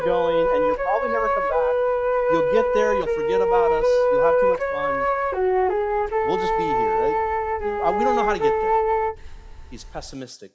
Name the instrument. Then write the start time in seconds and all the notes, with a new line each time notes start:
flute
0.00 B4
0.77 C#5
1.51 B4
3.05 A#4
3.80 B4
4.58 C#5
5.32 F#4
5.69 G#4
6.11 A4
7.59 G#4
8.39 A4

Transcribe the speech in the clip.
going and you'll probably never come back. You'll get there, you'll forget about us, you'll have too much fun. We'll just be here. Right? You, uh, we don't know how to get there. He's pessimistic